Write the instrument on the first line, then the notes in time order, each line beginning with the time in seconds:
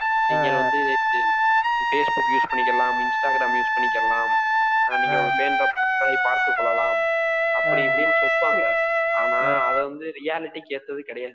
trumpet
0.00 A5
1.63 A#5
2.49 A5
4.90 G5
5.75 F#5
6.56 E5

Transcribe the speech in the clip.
நீங்க. வந்து ஃபேஸ்புக் யூஸ் பண்ணிக்கலாம் இன்ஸ்டாகிராம் யூஸ் பண்ணிக்கலாம். நீங்க பேன்ற படங்களை பார்த்து கொள்ளலாம். அப்படி. இப்படின்னு சொல்லுவாங்க. ஆனா அதை வந்து ரியாலிட்டிக்கு ஏத்தது கிடையாது.